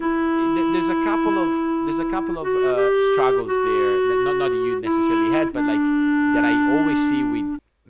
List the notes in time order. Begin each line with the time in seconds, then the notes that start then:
0.00 E4
2.41 F#4
2.74 G4
3.45 F#4
4.82 E4
5.53 D4